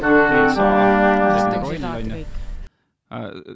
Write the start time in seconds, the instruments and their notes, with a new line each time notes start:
0.00 bassoon D3, clarinet D4, oboe F#4, flute A4
0.30 clarinet C4
0.54 bassoon G3, clarinet A#3, oboe D4, flute G4